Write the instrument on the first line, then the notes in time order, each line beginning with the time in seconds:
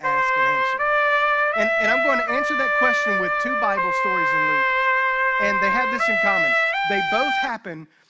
trumpet
0.03 C5
0.78 D5
1.52 E5
2.27 D5
3.76 C5
5.99 E5
6.73 G5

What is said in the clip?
ask and answer. And, and I'm going to answer that question with two Bible stories in Luke. And they have this in common. They both happen